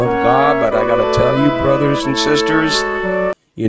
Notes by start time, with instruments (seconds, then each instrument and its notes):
0.00 bassoon A#3, clarinet C#4, oboe C#5, flute F#5
0.37 flute E5
0.69 bassoon B3, clarinet F#4, oboe B4, flute D5
1.00 bassoon A3
1.34 bassoon G#3, clarinet E4, flute E5
1.67 flute D5
2.01 bassoon A3, oboe A4, flute C#5
2.67 bassoon G#3, clarinet F#4
3.01 bassoon F#3, flute D5